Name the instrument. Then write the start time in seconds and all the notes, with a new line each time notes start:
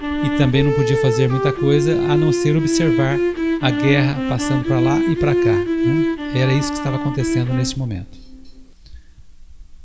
viola
0.00 D4
0.53 A4
1.29 G4
1.56 F4
2.57 E4
3.09 F4
3.36 E4
3.60 D4
4.14 C4
4.38 D4
4.64 E4
5.15 F4
5.66 E4
6.17 D4
7.19 E4
7.47 C4